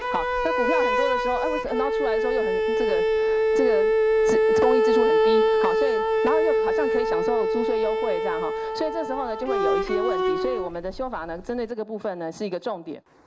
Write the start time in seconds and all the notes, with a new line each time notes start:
0.00 B4
1.68 A4
9.45 G4
9.87 F#4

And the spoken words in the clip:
好，那股票很多的时候，哎，为什么然后出来的时候又很这个这个支公益支出很低？好，所以然后又好像可以享受租税优惠这样哈，所以这时候呢就会有一些问题，所以我们的修法呢针对这个部分呢是一个重点。